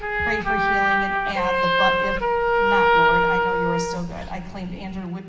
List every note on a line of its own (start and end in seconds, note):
0.00 0.44 G#4
0.44 1.34 G4
1.35 2.20 C5
2.20 3.99 A#4